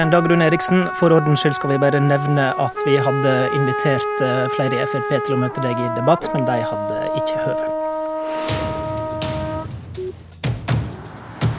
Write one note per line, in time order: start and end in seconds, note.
0.01 2.75 F#4
2.75 5.51 G#4
5.53 6.22 E4
6.23 9.66 D#4